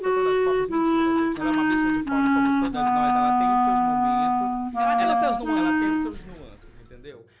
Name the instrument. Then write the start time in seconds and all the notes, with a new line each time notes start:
clarinet
0.00 F#4
0.68 E4
1.36 D#4
2.04 C#4
2.71 B3
4.72 A#3
5.42 D#4